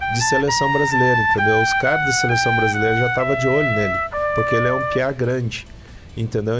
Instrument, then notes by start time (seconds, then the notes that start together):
trumpet
0.00 G5
0.20 A5
0.47 A#5
0.91 A5
1.37 G5
1.83 F#5
2.29 G5
2.74 F#5
3.19 E5
4.12 D5